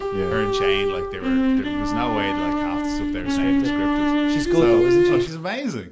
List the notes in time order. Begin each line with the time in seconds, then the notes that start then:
0.00 G4
1.21 C4
1.64 D4
3.24 C#4
3.64 D4
4.45 F4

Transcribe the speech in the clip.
Yeah. Her and Shane, like they were, there was no way like half the stuff they were saying was Scripted. scripted. She's good though, isn't she? Oh, she's amazing.